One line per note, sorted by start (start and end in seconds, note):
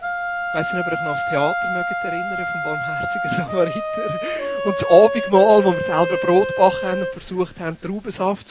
0.00 3.46 F5
3.47 4.38 D#5
4.38 5.31 C#5
5.32 7.16 C5